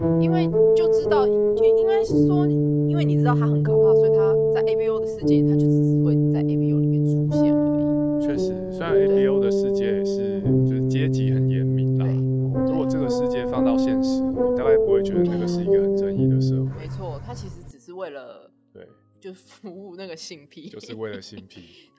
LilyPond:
\new Staff \with { instrumentName = "tuba" } { \time 4/4 \tempo 4 = 115 e4 a4 gis4 a4 | d2. a4~ | a2 d2~ | d2 d'2 |
fis4 g2. | c1 | c'4 b4 c'4. b8 | a8 g8 f4 g4 c4 | }